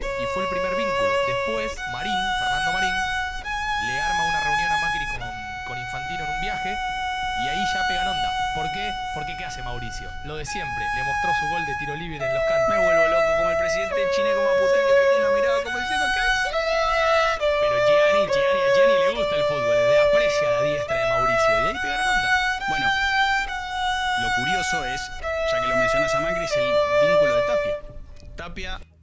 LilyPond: \new Staff \with { instrumentName = "violin" } { \time 4/4 \tempo 4 = 69 cis''2 fis''2 | gis''2 fis''2~ | fis''1 | gis''2 e''2 |
cis''2 fis''4 e''4 | d''4 cis''4 d''2 | e''4 fis''4 g''4 fis''4~ | fis''4 e''4. d''4. | }